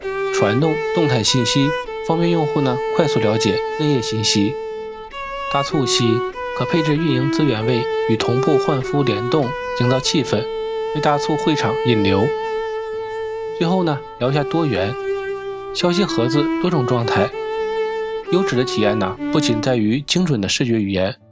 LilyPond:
\new Staff \with { instrumentName = "violin" } { \time 4/4 \tempo 4 = 97 g'4 a'4 b'4 a'4~ | a'1~ | a'16 cis''4 fis'4 b'4 e'8.~ | e'16 a'4 g'4 fis'4 b'8.~ |
b'16 a'2.~ a'8.~ | a'2. g'4~ | g'4. f'8 e'4 fis'8 g'8 | a'4. g'8 fis'4 d'4 | }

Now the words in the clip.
传动动态信息，方便用户呢快速了解内页信息。大促期可配置运营资源位与同步换肤联动，营造气氛，为大促会场引流。最后呢聊一下多元消息盒子多种状态。优质的体验呢，不仅在于精准的视觉语言，